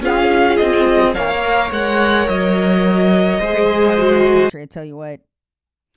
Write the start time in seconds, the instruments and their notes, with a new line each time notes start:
0.00 cello C#4, viola F4, violin G#4 F5
0.57 cello C4, violin D#5
1.14 cello A#3, viola A#4, violin C#5 F5
1.71 cello G#3, violin F#5
2.27 cello F#3, violin D#5
3.39 cello G#3, viola G#4, violin C5
3.97 viola F#4